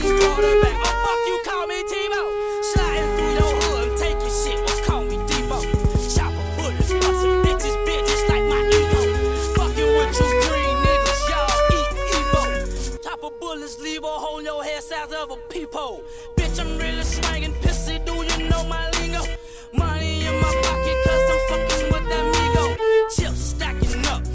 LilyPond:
\new Staff \with { instrumentName = "violin" } { \time 4/4 \tempo 4 = 83 g'8 gis'8 ais'4 gis'2~ | gis'1~ | gis'4. fis'4 gis'4.~ | gis'4. a'8 b'8 cis''4 d''8~ |
d''8 cis''4 ais'2~ ais'8~ | ais'1~ | ais'1 | c''2~ c''8 ais'4 a'8 | }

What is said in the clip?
even quarterback. Oh fuck, you call me Tebow. Sliding through your hood and taking shit. Well, call me Debo. Chopper bullets leave a hole in your head size of a peephole. Bitch, I'm really swinging pissy. Do you know my lingo? Money in my pocket, cause I'm fucking with that Migo. Chips stacking up,